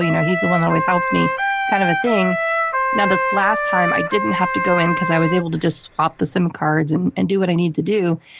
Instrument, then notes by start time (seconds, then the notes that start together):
trumpet
0.00 E5
0.69 C5
1.37 G5
2.05 E5
2.72 C5
3.40 D5
4.10 C5